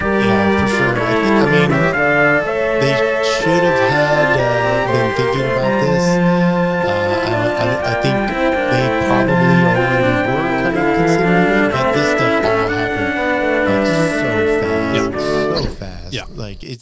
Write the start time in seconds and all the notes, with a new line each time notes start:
0.00 G3 G4 A#4 D5
0.70 F4
0.94 A3 E4 A4 C#5
1.22 G3
1.44 F3 F4 D5
1.69 E3 G4 C#5 E5
1.92 D3 A4 D5 F5
2.42 A3 C#5 E5
3.41 F4 C5 A5
3.65 E4 G4
3.90 D4 F4 D5
4.13 C4
4.38 A#3 G4 A#5
4.63 C4
4.86 A3 C5 C6
5.11 A#3 A#4
5.36 A3 F4 C5
5.61 G3 A#5
5.83 F3 A5
6.83 F4
7.08 E4
7.31 D4 D5
7.55 C4
7.80 A#3 G5
8.03 G3
8.29 C4 E4 C5
8.52 A#3 D4
8.79 A3 E4
9.05 G3
9.26 F3 F4 A5
9.75 C4 G5
10.01 D4
10.22 C3 E4
10.48 A#4
10.71 D3 A4 F5
10.97 E3
11.20 F3 D4
11.46 G3
11.70 A3 C4 E5
11.94 B3 D4
12.17 C#4 E4
12.44 A3 C#4
12.67 D4 F#5
12.95 C#4
13.15 B3 B4
13.41 A3
13.65 G3 E5
13.89 E3
14.11 A3 A4
14.62 A2 C#4
14.90 G4
15.10 D3 A3 F#4 D5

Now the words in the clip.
Yeah, for sure. I, th- I mean, they should have had uh, been thinking about this. Uh, I, I, I think they probably already were kind of considering it, but this stuff all happened like so fast, yeah. so fast. Yeah. Like it